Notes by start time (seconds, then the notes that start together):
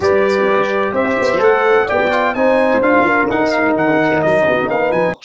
0.00 G3 G4 B4 D5
0.92 C4 C5 E5
1.19 B3
1.38 A3 A4 F#5
1.85 B3 G4 D5 G5
2.11 F4
2.34 C4 D#4 C5 G#5
2.81 D4 F4 F5
3.05 A#4
3.29 D#4 F#5
3.50 F5
3.75 D#3 F#5
4.22 F#3 D#5
4.46 B3 F#4
4.68 A#3 B4 F5
4.91 F3 G#5